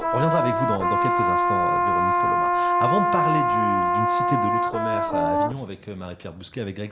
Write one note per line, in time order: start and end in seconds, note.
0.00 0.79 E4
0.80 4.73 F4
4.73 5.11 E4
5.11 5.50 D4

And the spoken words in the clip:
On reviendra avec vous dans, quelques instants, Véronique Poloma. Avant de parler du- d'une cité de l'outre-mer Avignon avec euh, Marie-Pierre Bousquet, avec Greg